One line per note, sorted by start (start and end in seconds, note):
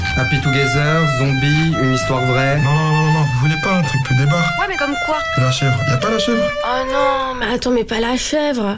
0.00 0.42 G5
0.42 0.84 F5
0.84 1.27 E5
1.27 1.70 G5
1.71 2.14 E5
2.14 2.56 F5
2.56 3.42 A5
3.42 3.82 G5
3.82 4.04 A5
4.05 4.25 G5
4.25 4.68 F5
4.72 4.91 G5
4.91 5.12 F5
5.12 5.55 E5
5.57 5.78 F5
5.78 5.99 E5
5.99 6.85 D5
6.85 7.28 C5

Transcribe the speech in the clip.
Happy Together, Zombie, une histoire vraie. Non, non, non, non, vous voulez pas un truc peu débarre Ouais, mais comme quoi? La chèvre, y a pas la chèvre? Oh non, mais attends, mais pas la chèvre.